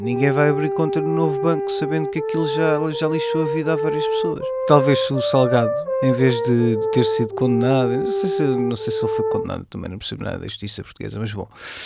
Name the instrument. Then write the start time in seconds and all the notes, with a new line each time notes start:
horn
0.00 G4
2.15 A4
2.91 A#4
3.62 A4
4.39 C5
5.13 D5
5.85 C5
6.18 A#4
6.57 A4
7.29 G4
8.76 A4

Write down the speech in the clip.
Ninguém vai abrir conta no novo banco sabendo que aquilo já, já lixou a vida a várias pessoas. Talvez o Salgado, em vez de, de ter sido condenado, não sei, se, não sei se ele foi condenado, também não percebo nada da justiça portuguesa, mas bom.